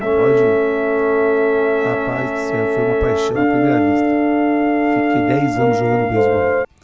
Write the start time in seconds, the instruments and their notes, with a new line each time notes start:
0.00 tuba A3, trombone C#4, horn A4, trumpet E5
3.34 trombone D4, tuba D4, trumpet F5
5.56 tuba A#3, horn A#4
6.11 tuba A3, horn C5